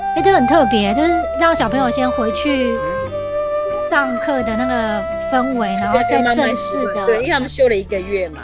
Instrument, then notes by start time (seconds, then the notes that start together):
flute
0.00 G5
0.84 F5
1.22 E5
1.66 D5
2.47 C5
3.09 D5
3.89 E5
5.53 F5
6.40 D5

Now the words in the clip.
哎、这个很特别，就是让小朋友先回去嗯上课的那个氛围，然后再慢慢习正式的。对，因为他们休了一个月嘛。